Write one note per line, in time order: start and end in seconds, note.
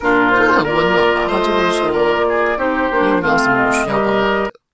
0.00 0.64 A#2
0.00 0.32 D4
0.00 0.63 F4
0.00 0.30 A#4
0.30 0.64 D#4
0.30 0.62 C5
0.63 1.26 A#3
0.63 2.58 F4
0.63 1.27 A#4
0.63 1.29 D5
1.26 1.90 A3
1.26 1.92 C5
1.26 1.93 D#5
1.92 2.57 A#3
1.92 2.25 A#4
1.92 2.59 D5
2.28 2.58 G#4
2.57 2.89 C4
2.57 2.90 D#4
2.57 3.21 G4
2.57 3.23 C5
2.91 3.21 A#3
2.91 3.22 D4
3.21 3.85 A3
3.21 3.87 C4
3.21 3.86 F4
3.21 3.55 F5
3.55 4.50 D#5
3.85 4.50 G3
3.85 4.50 G4
3.85 4.50 A#4